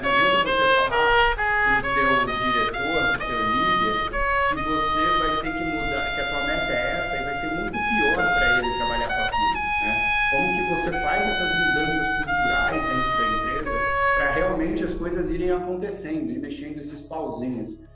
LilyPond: \new Staff \with { instrumentName = "oboe" } { \time 4/4 \tempo 4 = 132 cis''4 c''4 ais'4 gis'4 | cis''4 dis''4 f''4 dis''4~ | dis''4 cis''4 dis''2 | f''1~ |
f''4 gis''4 f''4 ais''4 | fis''8 ais''8 gis''2. | fis''2. f''4 | dis''2 cis''2 | }